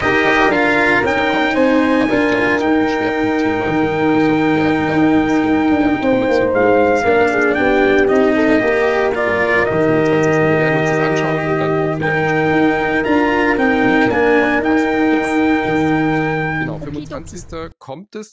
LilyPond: <<
  \new Staff \with { instrumentName = "trumpet" } { \time 4/4 \tempo 4 = 115 dis''4 f''4 g''4 gis''4~ | gis''4 g''2.~ | g''1~ | g''8 f''2 g''4 dis''8~ |
dis''4. d''4 dis''4.~ | dis''2. g''4~ | g''4 ais''4 g''4 gis''4 | g''1 | }
  \new Staff \with { instrumentName = "horn" } { \time 4/4 ais'2. c''4 | ais'1~ | ais'2.~ ais'8 c''8~ | c''4. ais'8 gis'8 g'4. |
a'8 ais'2.~ ais'8~ | ais'2 g'4 ais'4~ | ais'1~ | ais'1 | }
  \new Staff \with { instrumentName = "cello" } { \time 4/4 g'4 f'4 dis'2 | f'4 dis'2.~ | dis'1~ | dis'4. d'2 dis'8~ |
dis'8 g'4 f'4 g'4.~ | g'2. dis'4~ | dis'4 f'4 dis'4 d'4 | dis'1 | }
  \new Staff \with { instrumentName = "tuba" } { \time 4/4 dis'4 d'4 cis'4 c'4 | d'4 dis'2 dis4~ | dis4. dis'4. d'8 c'8 | ais8 gis4 ais4 b4 c'8~ |
c'8 ais2 dis4.~ | dis1 | dis'4 d'4 c'4 ais4 | dis'2 dis2 | }
>>